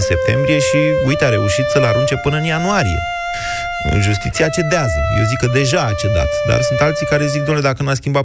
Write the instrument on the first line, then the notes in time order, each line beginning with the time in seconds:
violin
0.00 C5
1.08 D5
2.12 F5
4.33 E5
5.44 D5